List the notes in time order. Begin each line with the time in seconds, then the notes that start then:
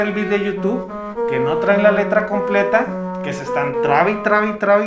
0.00 F#4
0.56 F#3
0.88 G#3
1.14 A#3
1.71 F#3
2.30 B3
2.85 F#3
3.44 B3
3.71 A#3
4.00 G#3